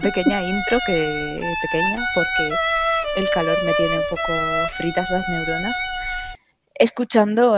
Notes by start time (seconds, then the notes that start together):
0.00 F#5
1.41 A5
1.97 F#5
2.50 E5
3.04 D5
4.15 E5
4.72 F#5